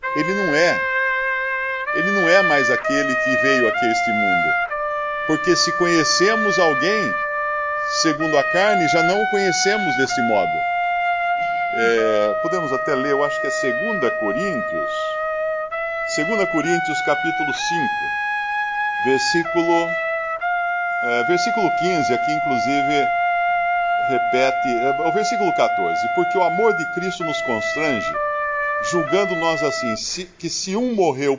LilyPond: \new Staff \with { instrumentName = "trumpet" } { \time 4/4 \tempo 4 = 64 c''2 d''4 dis''4 | f''4 d''2.~ | d''8. dis''8 f''8 fis''4 f''4~ f''16~ | f''8. dis''2.~ dis''16~ |
dis''8. e''4 fis''4 gis''4~ gis''16~ | gis''8. e''4 f''2~ f''16~ | f''1~ | f''4 e''4 d''4 e''4 | }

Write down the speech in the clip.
ele não é. Ele não é mais aquele que veio aqui a este mundo. Porque se conhecemos alguém segundo a carne, já não o conhecemos desse modo. É, podemos até ler, eu acho que é 2 Coríntios. 2 Coríntios capítulo 5 versículo, é, versículo 15, aqui inclusive repete, é, o versículo 14: Porque o amor de Cristo nos constrange, julgando nós assim, se, que se um morreu